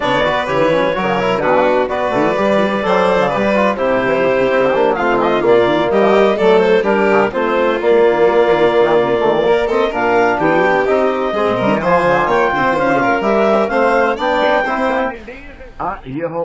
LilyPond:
<<
  \new Staff \with { instrumentName = "clarinet" } { \time 4/4 \tempo 4 = 127 d''4 cis''2 b'4 | d''1 | c''2~ c''8 f''8 dis''8 d''8~ | d''8 dis''4 d''8 c''8 ais'4 c''8~ |
c''8 d''2.~ d''8~ | d''8 dis''8 f''4 g''4 dis''4~ | dis''4 gis''4 g''4 f''4 | e''4 f''4 g''2 | }
  \new Staff \with { instrumentName = "violin" } { \time 4/4 cis''8 b'4. ais'4 fis'4 | b'2 c''4 b'4 | g'2~ g'8 f'4.~ | f'8 g'4 a'4 g'4 f'8~ |
f'1 | ais'8 a'8 ais'4 g'2 | gis'8 ais'8 c''4 cis''8 c''4 ais'8~ | ais'4 c''4 d''4 c''4 | }
  \new Staff \with { instrumentName = "trombone" } { \time 4/4 d'8 fis'8 g'8 cis'8 fis'8 e'8 d'4 | fis'4 g'4 a'4 g'8 f'8 | e'2 d'8 c'4 ais8~ | ais4. a4 d'4 c'8~ |
c'8 ais2. a8 | ais8 c'8 d'2 dis'4 | c'4 f'2. | g'4 c'4 d'4 e'4 | }
  \new Staff \with { instrumentName = "bassoon" } { \time 4/4 b4 e4 fis4 b,4 | b8 a8 g4 fis4 g4 | c4. c'8 ais8 a4 ais8~ | ais8 g4 fis4 g4 a8~ |
a8 ais2.~ ais8~ | ais4 ais,4 b4 c'4 | gis8 g8 f4 ais8 c'8 cis'4 | g4 a4 b4 c'4 | }
>>